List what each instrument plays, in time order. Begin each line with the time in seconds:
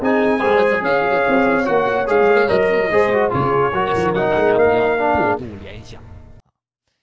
0.00 tuba C4, trombone D#4, horn G#4, trumpet G#5
0.39 tuba G#3, trombone G#4, horn C5
0.81 tuba C#4, horn C#5, trumpet F5
1.28 tuba C4
1.64 tuba A#3, trombone F#4, trumpet F#5
2.06 tuba G#3, trombone G#4, trumpet F5
2.48 tuba F#3, trombone A#4, trumpet D#5
2.90 tuba G#3, trombone G#4, horn C5
3.13 trombone F#4
3.30 tuba C#3, trombone F4, horn G#4, trumpet C#5
3.73 tuba F#3, trombone F#4, horn A#4
3.95 tuba F3
4.14 tuba F#3, trombone D#4, trumpet F#5
4.35 tuba G#3
4.55 tuba A#3, trumpet F5
4.98 trombone D4
5.19 horn G#4